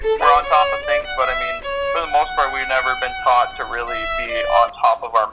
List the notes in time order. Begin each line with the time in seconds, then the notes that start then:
0.02 A4
0.19 B4
0.43 C#5
0.83 D5
1.04 F#5
1.20 E5
1.62 C#5
2.03 F#5
3.87 E5
4.28 D5